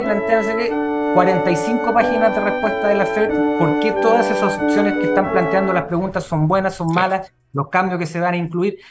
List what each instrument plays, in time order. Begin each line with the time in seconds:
0.00 tuba C#4, trombone E4, horn A4, trumpet E5
0.66 trombone D4, tuba D4, trumpet F#5
1.32 tuba C#4
1.98 tuba B3, horn B4, trumpet G5
2.61 tuba C#4, trombone E4, horn A4
3.26 trombone D4, tuba D4, trumpet F#5
3.92 tuba G3, horn B4, trumpet G5
4.58 tuba D4, horn A4, trumpet F#5
4.92 trombone B3, horn G#4
5.22 tuba A3, trombone C#4, horn A4, trumpet E5